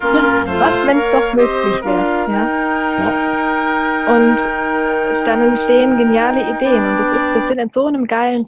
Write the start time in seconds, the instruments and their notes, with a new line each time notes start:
0.00 bassoon A#3, clarinet C#4, oboe F4, flute A#4
0.44 bassoon A3, clarinet F4, oboe C5, flute F5
0.91 bassoon A#3, clarinet A#4, oboe C#5
1.35 bassoon C4, clarinet G4, oboe C5, flute D#5
1.80 bassoon D4, clarinet F4, oboe A#4, flute F5
2.28 bassoon D#4, clarinet D#4, flute G5
4.11 bassoon D#3
6.19 bassoon D#4
6.62 bassoon B3, clarinet D4, oboe D5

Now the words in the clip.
Ja, mhm. was, wenn es doch möglich wäre? Ja. ja. Und äh, dann entstehen geniale Ideen und das ist, wir sind in so einem geilen